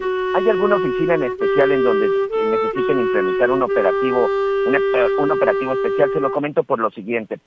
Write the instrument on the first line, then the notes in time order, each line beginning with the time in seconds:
clarinet
0.00 F#4
1.38 G4
2.29 A4
2.73 F#4
3.65 G4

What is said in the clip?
¿Hay alguna oficina en especial en donde necesiten implementar un operativo, un, un operativo especial? Se lo comento por lo siguiente.